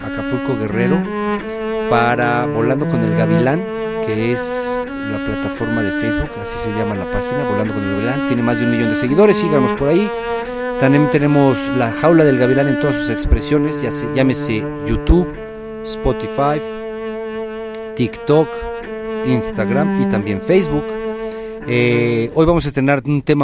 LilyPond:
\new Staff \with { instrumentName = "cello" } { \time 4/4 \tempo 4 = 86 cis'4 fis8 gis8 a4 d4 | e4 a4 b4 cis'4 | d'4 ais4 b4 cis'4 | d'4 gis4 ais4 b4 |
cis'4 d'2 d4~ | d2 a2~ | a2 ais4 a4 | g4 a2 d4 | }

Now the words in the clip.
Acapulco Guerrero para Volando con el Gavilán, que es la plataforma de Facebook, así se llama la página, Volando con el Gavilán. Tiene más de un millón de seguidores, síganos por ahí. También tenemos la jaula del gavilán en todas sus expresiones, ya se, llámese YouTube, Spotify, TikTok, Instagram y también Facebook. Eh, hoy vamos a estrenar un tema